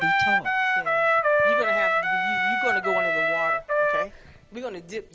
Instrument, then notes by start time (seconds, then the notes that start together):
trumpet
0.00 G5
0.44 F#5
0.85 E5
1.23 D5
1.63 E5
2.02 F#5
2.82 E5
3.68 D5